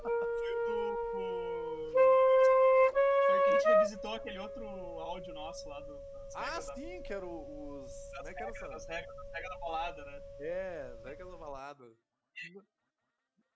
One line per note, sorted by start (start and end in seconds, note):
0.00 1.94 A#4
1.94 2.90 C5
2.92 3.63 C#5
3.63 3.86 D#5
3.86 11.59 C#5